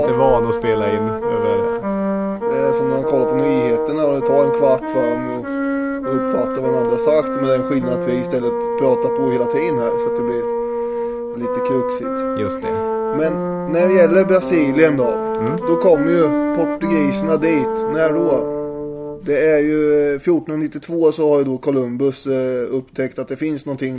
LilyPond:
\new Staff \with { instrumentName = "bassoon" } { \time 4/4 \tempo 4 = 100 ais4 a4 ais4 g4 | ais4 dis2 ais4 | dis'4 cis'4 c'4 ais4 | c'4 f4 ais2~ |
ais2. b4 | c'4 a4 f4 g4 | c4 a4 b8 cis'8 d'4 | g4 a4 d2 | }